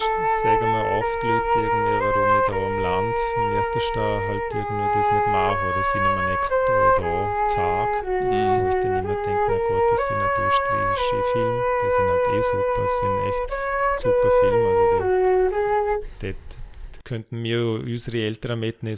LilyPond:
\new Staff \with { instrumentName = "flute" } { \time 4/4 \tempo 4 = 120 a'2 ais'2 | c''4 ais'2.~ | ais'4 gis'2 cis''4~ | cis''4 c''4 gis'2 |
fis'2 gis'4 ais'4 | cis''2 b'2~ | b'2. cis''4 | b'4 ais'4 fis'4 gis'4 | }